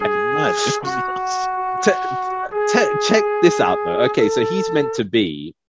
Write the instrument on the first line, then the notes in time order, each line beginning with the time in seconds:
trombone
0.00 G#4
0.83 F#4
2.50 G#4
4.17 A4